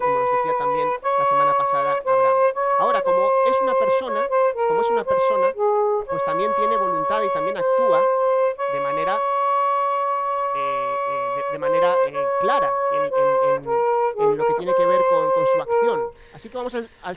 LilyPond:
\new Staff \with { instrumentName = "saxophone" } { \time 4/4 \tempo 4 = 119 b'2 cis''2 | c''4 cis''4 c''2 | cis''8 c''8 ais'4 c''4 gis'4 | cis''2. c''4~ |
c''4 cis''2.~ | cis''2. c''4 | cis''2 c''4 ais'4 | gis'8 ais'8 c''2 ais'4 | }